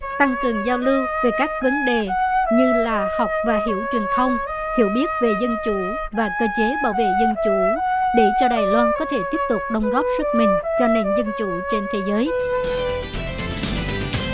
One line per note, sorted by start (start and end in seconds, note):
0.01 0.81 C#5
0.81 1.61 D#5
1.61 2.02 G#5
2.07 2.45 F#5
2.45 2.86 E5
2.88 3.67 D#5
3.67 4.46 C#5
4.46 6.09 D#5
6.14 6.91 G#5
6.91 7.32 F#5
7.35 7.75 E5
7.75 8.56 F#5
8.56 8.95 D5
8.95 9.76 C#5
9.81 10.21 B4
10.21 10.61 D5
10.62 11.03 E5
11.03 11.24 D5
11.24 12.25 C#5
12.25 13.06 B4